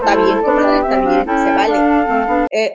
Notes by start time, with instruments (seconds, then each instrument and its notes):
0.00 bassoon A3, clarinet E4, flute A4 C5
0.42 bassoon B3, clarinet D4, flute D5
0.63 flute G4
0.82 clarinet C4, bassoon C4, flute E5
1.03 clarinet D4, flute F5
1.24 bassoon C#4, clarinet E4, flute A4 G5
1.65 bassoon D4, clarinet D4, flute F5
2.05 bassoon A3, clarinet C4
2.27 bassoon B3, clarinet D4